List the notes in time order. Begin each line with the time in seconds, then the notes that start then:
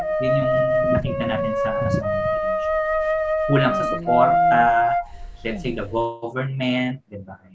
0.00 D#5
1.04 C#5
2.00 D#5
4.05 F5